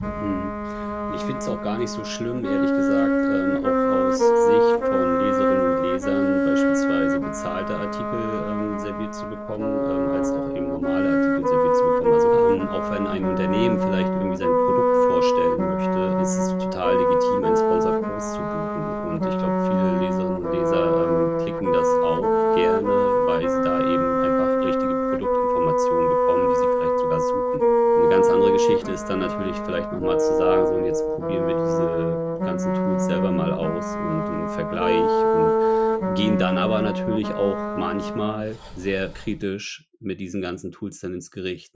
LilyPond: \new Staff \with { instrumentName = "bassoon" } { \time 4/4 \tempo 4 = 50 gis2 cis'4 c'8 ais8 | c'4 cis'4 gis2 | cis4 cis'8 b8 ais8 gis8 fis4 | b4 fis4 b8 a8 gis4 |
fis4 e4 b8 a8 b8 c'8~ | c'4 b2 ais4 | gis4 dis4 e4 fis4 | gis4 a4 fis4 gis4 | }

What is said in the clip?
Mhm. Ich finde es auch gar nicht so schlimm, ehrlich gesagt, ähm, auch aus Sicht von Leserinnen und Lesern beispielsweise bezahlte Artikel ähm, serviert zu bekommen, ähm, als auch eben normale Artikel serviert zu bekommen. Also ähm, auch wenn ein Unternehmen vielleicht irgendwie sein Produkt vorstellen möchte, ist es total legitim, einen Sponsored Post zu buchen. Und ich glaube, viele Leserinnen und Leser ähm, klicken das auch gerne, weil sie da eben einfach richtige Produktinformationen bekommen, die sie vielleicht sogar suchen. Eine ganz andere Geschichte ist dann natürlich vielleicht nochmal zu sagen, so und jetzt probieren wir diese ganzen Tools selber mal aus und einen Vergleich und gehen dann aber natürlich auch manchmal sehr kritisch mit diesen ganzen Tools dann ins Gericht